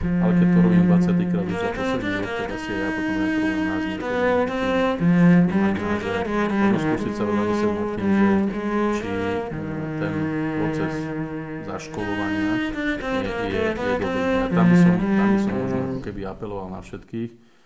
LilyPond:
\new Staff \with { instrumentName = "cello" } { \time 4/4 \tempo 4 = 120 f2. ais8 c'8 | d'8 ais8 dis'2. | b4 c'4 f4 g8 gis8 | ais8 gis8 g8 dis8 gis2 |
g4 gis4 ais4 dis4~ | dis1 | dis'4. d'8 c'8 ais8 a8 b8 | c'4 f4 g4 c4 | }